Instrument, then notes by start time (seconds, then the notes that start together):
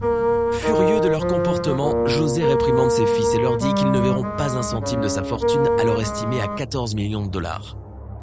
bassoon
0.01 A#3
0.61 D#3
1.18 F3
1.80 A#2
2.40 A#3
3.59 G3
4.21 G#3
4.79 C#3
5.39 A#3
6.00 G#3